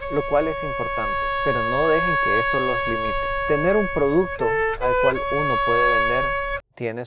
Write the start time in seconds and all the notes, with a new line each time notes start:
0.00 C#5
4.39 A4
4.80 B4
5.13 C#5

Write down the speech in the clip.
lo cual es importante, pero no dejen que esto los limite. Tener un producto al cual uno puede vender tiene